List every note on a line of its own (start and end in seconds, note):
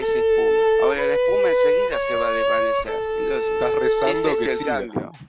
0.00 0.95 A4
0.97 1.90 B4
1.90 2.86 C#5
2.86 4.77 A4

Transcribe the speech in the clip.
es espuma. Ahora la espuma enseguida se va a desvanecer. Entonces, estás rezando que el cambio.